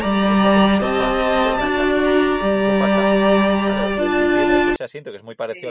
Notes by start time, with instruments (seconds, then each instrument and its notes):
0.00 cello G3, viola G4, violin D5 A#5
0.80 cello C4, violin D#5 A5
1.58 cello D4, viola F#4, violin D5
2.04 violin A#5
2.39 cello G3, viola G4
3.97 cello D4, viola F4, violin A5